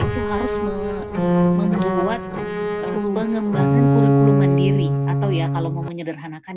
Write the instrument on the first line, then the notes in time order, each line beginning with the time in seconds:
double bass
0.00 G#3
1.15 F3
1.76 F#3
2.36 G#3
3.53 C#3